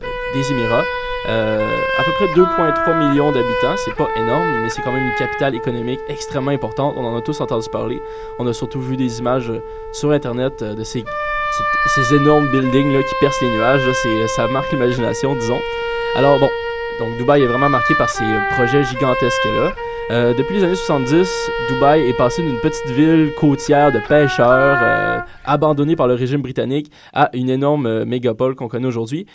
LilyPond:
\new Staff \with { instrumentName = "oboe" } { \time 4/4 \tempo 4 = 76 b'2 c''4 e'4 | b'4 a'4 gis'4 a'4~ | a'1~ | a'2 d''2 |
c''2. ais'4~ | ais'2 d''4 g'4 | c''4 ais'2.~ | ais'2 gis'8 fis'8 f'4 | }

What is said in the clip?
des Émirats. Euh, à peu près 2,3 millions d'habitants, c'est pas énorme, mais c'est quand même une capitale économique extrêmement importante. On en a tous entendu parler. On a surtout vu des images sur Internet de ces, ces, énormes buildings là, qui percent les nuages. ça marque l'imagination, disons. Alors, bon, donc Dubaï est vraiment marqué par ces euh, projets gigantesques-là. Euh, depuis les années 70, Dubaï est passé d'une petite ville côtière de pêcheurs euh, abandonnée par le régime britannique à une énorme mégapole qu'on connaît aujourd'hui.